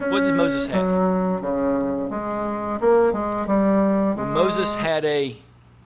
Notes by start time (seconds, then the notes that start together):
0.00 C#4
0.72 F#3
1.41 C#3
2.09 G#3
2.80 A#3
3.12 G#3
3.47 G3
4.15 G#3